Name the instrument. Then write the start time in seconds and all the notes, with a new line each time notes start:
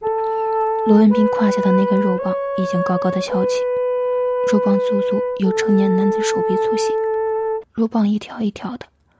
horn
0.01 A4
1.10 B4
2.18 C#5
3.27 B4
5.43 A4